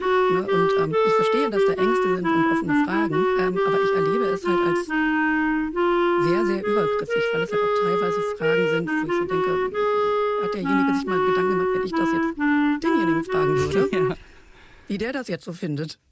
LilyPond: \new Staff \with { instrumentName = "clarinet" } { \time 4/4 \tempo 4 = 136 fis'4 g'4 a'4. g'8 | fis'4 e'4 d'8 e'8 fis'4 | g'2 f'4 dis'4~ | dis'4 f'2 gis'4 |
ais'4 gis'2 ais'4 | dis'8 f'8 fis'4 gis'2 | cis'4 fis'2 e'4 | d'4 e'4 fis'4 g'8 fis'8 | }